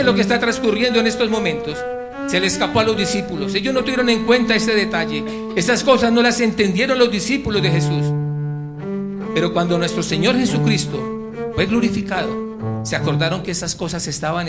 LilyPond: \new Staff \with { instrumentName = "double bass" } { \time 4/4 \tempo 4 = 143 g4 c'4 b4 ais4 | b4 cis'4 d'4 b4 | g4 a2.~ | a1~ |
a2 d2~ | d4 g4 a4 ais8 a8 | g4 d4 a4 ais8 a8 | g4 a4 a,4 d4 | }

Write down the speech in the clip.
de lo que está transcurriendo en estos momentos se le escapó a los discípulos. Ellos no tuvieron en cuenta ese detalle. Esas cosas no las entendieron los discípulos de Jesús. Pero cuando nuestro Señor Jesucristo fue glorificado, se acordaron que esas cosas estaban